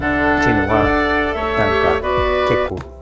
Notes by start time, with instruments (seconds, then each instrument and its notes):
0.00 bassoon D3, clarinet D4, oboe A4, flute F#5
0.66 bassoon D4, clarinet A4, oboe D5
1.32 bassoon A3, oboe C#5, flute E5
1.68 clarinet G4
2.00 bassoon B3, clarinet F#4, oboe B4, flute D5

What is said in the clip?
っていうのはなんか結構